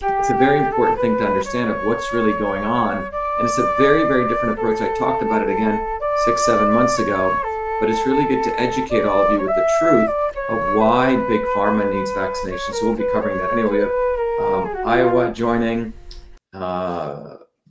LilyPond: \new Staff \with { instrumentName = "flute" } { \time 4/4 \tempo 4 = 125 g'4. a'8 b'4 cis''4~ | cis''2~ cis''8 d''4.~ | d''4. a'2~ a'8~ | a'8 d''2 cis''4 a'8~ |
a'2~ a'8 d''4 cis''16 e''16~ | e''4 d''8 cis''4 b'4.~ | b'2 cis''8 ais'8 b'8 cis''8~ | cis''8 b'4 ais'4 gis'16 fis'16 f'4 | }